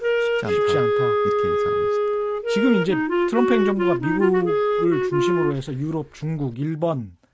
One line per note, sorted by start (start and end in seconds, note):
0.00 0.44 A#4
0.44 2.42 G#4
2.42 2.87 A#4
2.88 3.08 D#4
3.08 3.31 F4
3.31 3.75 F#4
3.76 3.98 F4
3.99 4.19 D#4
4.19 4.30 F4
4.31 4.42 F#4
4.43 4.88 G#4
4.88 5.09 F#4
5.09 5.53 F4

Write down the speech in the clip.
쉽지 않다. 쉽지 않다. 이렇게 예상하고 있습니다. 지금 이제 트럼프 행정부가 미국을 중심으로 해서 유럽, 중국, 일본